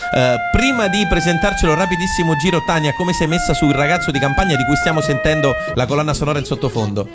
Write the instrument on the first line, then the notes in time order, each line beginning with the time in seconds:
trumpet
0.00 F5
0.83 G5
1.63 A5
2.45 A#5
3.30 F5
4.13 G5
4.52 F5
4.94 D#5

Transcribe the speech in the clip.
Eh, prima di presentarcelo, rapidissimo giro, Tania, come sei messa sul ragazzo di campagna di cui stiamo sentendo la colonna sonora in sottofondo?